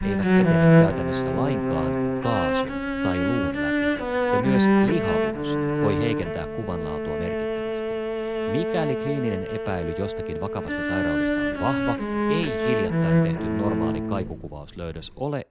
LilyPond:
\new Staff \with { instrumentName = "cello" } { \time 4/4 \tempo 4 = 135 g8 fis8 e4 c2~ | c4 c'4 cis'2 | d'4 b4 g4 a4 | d2 a2~ |
a1~ | a1 | d'2 cis'4 gis4 | a4 e4 a,2 | }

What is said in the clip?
eivät etene käytännössä lainkaan kaasun tai luun läpi, ja myös lihavuus voi heikentää kuvanlaatua merkittävästi. Mikäli kliininen epäily jostakin vakavasta sairaudesta on vahva, ei hiljattain tehty normaali kaikukuvauslöydös ole